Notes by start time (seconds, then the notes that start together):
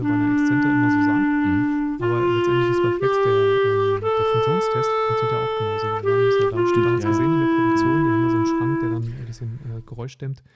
0.00 D4
1.99 F4
2.99 G4
4.01 A4
6.03 G4
6.53 F4
7.01 E4